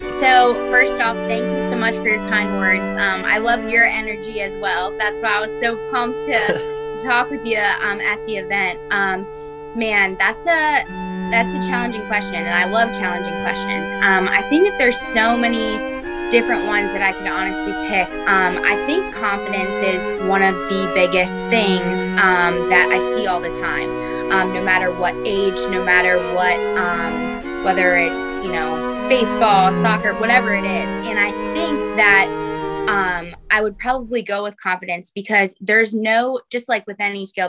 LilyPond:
<<
  \new Staff \with { instrumentName = "violin" } { \time 4/4 \tempo 4 = 58 d''2 e''2 | fis''1~ | fis''2~ fis''8 a''4 g''8~ | g''2.~ g''8 gis''8~ |
gis''8 fis''4 gis''4 fis''4 e''8~ | e''8 fis''4 dis''4 b'4.~ | b'8 dis''4 f''4 fis''4 dis''8~ | dis''8 cis''4. b'4 ais'4 | }
  \new Staff \with { instrumentName = "violin" } { \time 4/4 fis'8 g'8 a'4 b'4 a'4~ | a'1~ | a'2.~ a'8 b'8~ | b'2~ b'8 c''4 ais'8~ |
ais'4. gis'4 c''4 cis''8~ | cis''8 ais'4 b'4 fis'4.~ | fis'8 b'2 f'8 fis'4 | b'8 gis'8 ais'4. gis'4 g'8 | }
  \new Staff \with { instrumentName = "viola" } { \time 4/4 d'2. cis'4 | d'1~ | d'1~ | d'2~ d'8 dis'4 f'8~ |
f'8 dis'2 gis'4.~ | gis'8 ais'4 fis'4 dis'4.~ | dis'8 fis'4 gis'8 b8 cis'4 b8~ | b4 ais8 dis'2~ dis'8 | }
  \new Staff \with { instrumentName = "cello" } { \time 4/4 b4 fis4 g4 a4 | d1~ | d2~ d8 fis4 g8~ | g2~ g8 c'4 d'8~ |
d'8 dis'4 c'4 gis4 cis'8~ | cis'8 fis4 b4 b,4.~ | b,8 b8 ais8 gis4 ais4 b8 | gis8 f8 g4 gis4 dis4 | }
>>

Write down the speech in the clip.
so first off, thank you so much for your kind words. Um, I love your energy as well. That's why I was so pumped to to talk with you um at the event. Um, man, that's a that's a challenging question, and I love challenging questions. Um, I think that there's so many different ones that I could honestly pick. Um, I think confidence is one of the biggest things um, that I see all the time, um, no matter what age, no matter what, um, whether it's, you know, baseball, soccer, whatever it is. And I think that um, I would probably go with confidence because there's no, just like with any skill,